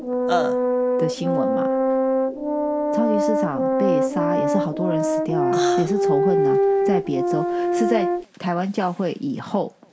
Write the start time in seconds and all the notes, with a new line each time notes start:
0.00 B3
1.16 C4
2.35 D4
3.52 C4
4.10 D4
4.70 D#4
5.27 F4
5.86 G4
7.04 F4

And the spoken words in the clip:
嗯的新闻嘛。超级市场被杀也是好多人死掉啊，也是仇恨啊，在别州是在台湾教会以后，